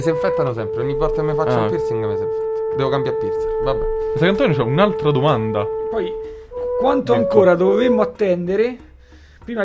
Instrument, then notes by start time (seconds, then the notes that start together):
horn
0.00 B4
0.56 A4
6.51 B4
7.05 C#5
7.61 B4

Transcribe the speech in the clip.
si infettano sempre. Ogni volta che mi faccio Ah. un piercing mi si infetta. Devo cambiare piercer. Vabbè. Sai che Antonio c'ha un'altra domanda. Poi, quanto Ecco. ancora dovremmo attendere prima